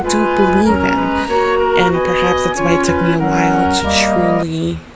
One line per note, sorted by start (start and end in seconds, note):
0.00 0.64 G#3
0.00 0.63 F4
0.00 0.64 B4
0.00 0.66 G#5
0.64 0.94 F#3
0.64 1.29 C#4
0.64 0.96 A#4
0.64 1.92 A#5
0.94 1.26 G#3
0.94 1.27 B4
1.27 1.90 A#3
1.27 2.54 F#4
1.27 1.58 C#5
1.58 1.90 A#4
1.91 2.53 B3
1.91 2.55 D#5
1.91 3.18 G#5
2.53 3.17 C#4
2.53 3.17 F4
2.53 2.86 C#5
2.86 3.18 B4
3.18 3.82 F#3
3.18 3.81 C#4
3.18 4.43 A#4
3.18 3.81 F#5
3.81 4.43 G3
3.81 4.43 A#3
3.81 4.43 D#5